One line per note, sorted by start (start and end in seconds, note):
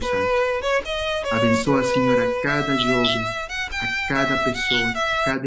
0.01 0.61 B4
0.61 0.82 C#5
0.85 1.23 D#5
1.23 1.64 C#5
1.65 2.46 B4
2.46 3.48 E5
3.48 3.69 F#5
3.71 4.12 G5
4.15 4.54 E5
4.54 4.94 F#5
4.94 5.34 E5